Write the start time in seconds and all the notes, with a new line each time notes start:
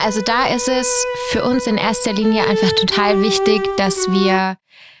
0.00 B4
2.21 A4
2.90 G4
3.96 F#4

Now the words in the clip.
also da ist es für uns in erster Linie einfach total wichtig, dass wir